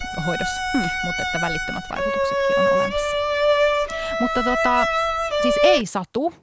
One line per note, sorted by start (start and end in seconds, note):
0.00 1.92 F#5
1.95 2.90 C#5
2.90 3.87 D5
3.88 5.30 E5
5.30 5.78 D5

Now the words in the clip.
hoidossa, mm. mutta että välittömät vaikutuksetkin on olemassa. Mutta tota, siis ei satu.